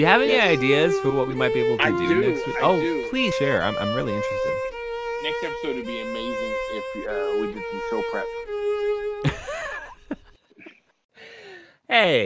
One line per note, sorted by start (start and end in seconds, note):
0.00 0.43 A4
0.43 1.33 G4
1.36 1.79 A4
1.79 2.22 F4
2.22 3.12 A#4
3.14 3.59 C5
3.60 4.05 D5
4.05 4.71 C5
4.71 5.83 A#4
5.83 7.07 C5
7.08 7.53 G#4
7.55 8.45 A#4
8.45 9.35 G#4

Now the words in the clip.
you have any Yes. ideas for what we might be able to I do, next week? I oh, do. please share. I'm I'm really interested. Next episode would be amazing if uh, we did some show prep. hey,